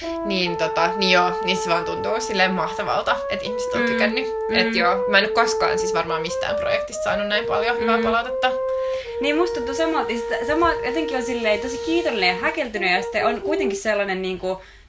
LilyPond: \new Staff \with { instrumentName = "horn" } { \time 4/4 \tempo 4 = 139 e'4 a'2.~ | a'2. cis''4 | b'4. a'4. b'4 | a'2 ais'8 c''8 d''4 |
dis''4 ais'2 c''4~ | c''4 ais'2.~ | ais'1~ | ais'4. f'8 ais'8 gis'8 g'4 | }